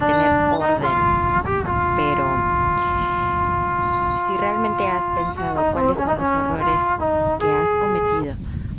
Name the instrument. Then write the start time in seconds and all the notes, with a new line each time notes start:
trombone
0.00 D4
0.59 D#4
0.82 F4
1.45 G4
1.66 F4
5.36 F#4
5.56 D#4
5.75 C4
5.97 C#4
6.07 D#4
6.17 C#4
6.59 F4
6.99 D#4
7.40 G#4